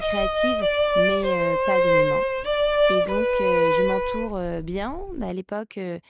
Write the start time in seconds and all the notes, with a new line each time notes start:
0.00 D#5
0.61 D5
1.23 C5
2.44 D5
3.08 B4